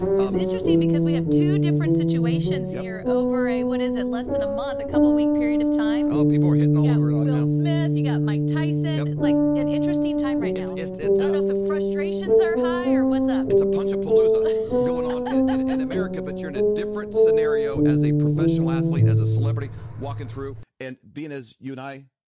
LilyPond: \new Staff \with { instrumentName = "tuba" } { \time 4/4 \tempo 4 = 98 g8 fis8 e4 d4 e4 | fis4 b2 cis'4 | d'2 d2~ | d2. d'4~ |
d'4 fis4 g2 | a8 b8 c'4 g4 a4 | b4 c'4 fis4 gis4 | a4 d4 e4 a,4 | }